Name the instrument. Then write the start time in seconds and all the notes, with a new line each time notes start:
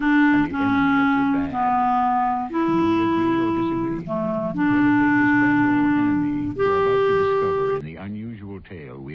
clarinet
0.00 D4
0.50 C#4
1.50 B3
2.50 E4
4.06 A3
4.54 D4
6.56 G4